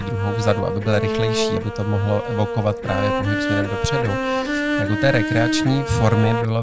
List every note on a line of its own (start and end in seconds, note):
0.00 0.81 A#3
0.84 1.61 A3
1.61 2.83 A#3
2.86 3.24 C4
3.24 3.64 D4
3.64 4.05 A#3
4.05 4.46 C4
4.46 4.86 D4
4.86 5.67 D#4
5.68 6.45 A#3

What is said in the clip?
druhou vzadu, aby byl rychlejší, aby to mohlo evokovat právě pohyb směrem dopředu, tak u té rekreační formy bylo